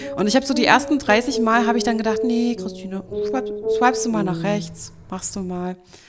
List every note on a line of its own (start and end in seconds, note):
0.00 0.51 C#4
0.51 0.76 D4
0.76 1.02 C#4
1.06 1.30 B3
1.30 1.52 A3
1.52 2.04 G#3
2.04 2.55 A3
2.56 3.07 F#3
3.10 3.62 G#3
3.62 4.11 A3
4.11 4.62 E3